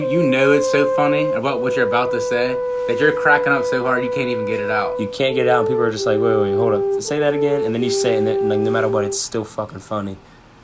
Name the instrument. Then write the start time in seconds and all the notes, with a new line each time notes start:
horn
0.00 C5
1.45 B4
5.26 A4
5.95 G4
7.04 A4
7.76 G4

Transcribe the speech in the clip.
you know it's so funny about what you're about to say that you're cracking up so hard you can't even get it out. you can't get it out and people are just like wait wait, wait hold up say that again and then you say it and then, like no matter what it's still fucking funny